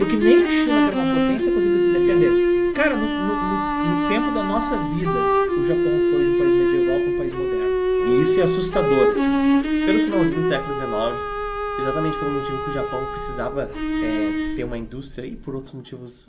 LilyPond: \new Staff \with { instrumentName = "viola" } { \time 4/4 \tempo 4 = 131 dis'8 f'8 dis'8 d'8 c'4 f'4~ | f'2 d'2~ | d'2. g'4 | f'1 |
fis'2. gis'4 | cis'4 dis'4 e'8 fis'8 gis'4~ | gis'1~ | gis'2 dis'2 | }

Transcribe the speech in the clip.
Porque nem a China, que era uma potência, conseguiu se defender. Cara, no, no, no- no tempo da nossa vida, o Japão foi de um país medieval para um país moderno. E isso é assustador, assim. Pelo finalzinho do século XIX, exatamente pelo motivo que o Japão precisava é, ter uma indústria e por outros motivos